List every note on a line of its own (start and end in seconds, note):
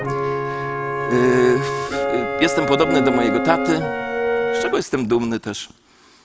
0.00 1.88 C#3
0.00 1.91 F4
0.06 1.94 G#4
0.06 1.90 C#5
1.90 2.84 C#4
1.90 3.78 G#4
1.90 4.73 C#5
1.90 3.77 F5
2.86 3.79 C4
3.79 4.73 A#3
3.79 4.73 A#4
3.79 4.73 F#5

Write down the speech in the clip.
Y, jestem podobny do mojego taty, z czego jestem dumny też.